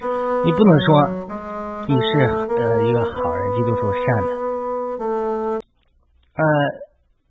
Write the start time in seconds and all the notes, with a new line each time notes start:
0.00 B3
0.62 F#3
1.28 G#3
1.88 A3
2.47 A#3
3.14 B3
4.98 A3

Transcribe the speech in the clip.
你不能说你是呃一个好人，基督徒善的，呃，